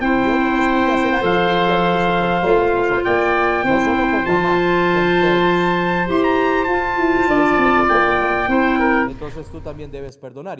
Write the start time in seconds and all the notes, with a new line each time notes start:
0.00 C4 E4 C5 G5
1.19 F3 A4 F5
2.43 A3 F4
3.04 A#3 D5 G5
3.63 C4 E4 C5
4.25 F3 F4 A5
6.06 E4 G4 C6
6.23 A#5
6.63 F4 A5
6.69 F4
6.97 E4
7.28 D4 D5
7.57 C4
7.88 A#3 G5
8.47 C4 E4 C5
8.78 A#4